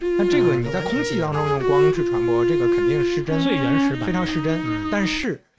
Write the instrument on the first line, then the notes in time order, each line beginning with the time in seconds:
viola
0.01 F4
0.64 A#4
1.33 G#4
1.60 F#4
1.94 F4
3.28 C#4
3.92 D#4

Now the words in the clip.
那这个啊你在空气当中用光去传播，这个肯定失真，最原始版非常失真。嗯但是